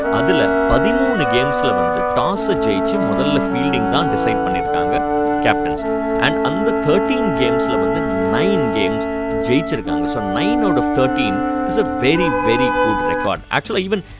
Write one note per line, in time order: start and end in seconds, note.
0.00 1.17 A#3
0.00 1.15 C#4
0.00 2.30 F#4
0.00 1.17 E5
1.15 2.30 B3
1.15 2.32 B3
1.15 2.32 D5
2.30 2.90 A3
2.30 12.10 A4
2.30 3.48 E5
2.36 4.65 C#4
2.91 3.49 G3
3.48 4.05 F#3
3.48 5.76 F#5
4.05 4.62 E3
4.63 5.79 D3
4.63 5.77 D4
5.76 9.83 A3
5.76 9.81 C#4
5.76 9.80 E5
9.83 10.99 D4
9.83 13.28 D4
9.83 12.13 F#5
11.00 12.13 C4
12.13 13.28 B3
12.13 13.28 B4
12.13 13.28 G#5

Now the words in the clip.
அதுல பதிமூணு கேம்ஸ்ல வந்து டாஸை ஜெயிச்சு முதல்ல ஃபீல்டிங் தான் டிசைட் பண்ணியிருக்காங்க கேப்டன்ஸ் அண்ட் அந்த தேர்ட்டீன் கேம்ஸில் வந்து நைன் கேம்ஸ் ஜெயிச்சிருக்காங்க. So nine out of thirteen is a very very good record ஆக்சுவலாக ஈவன்